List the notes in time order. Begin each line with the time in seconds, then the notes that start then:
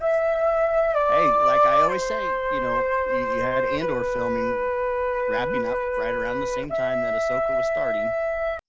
0.00 E5
0.94 D5
1.89 C5
3.80 B4
6.69 E5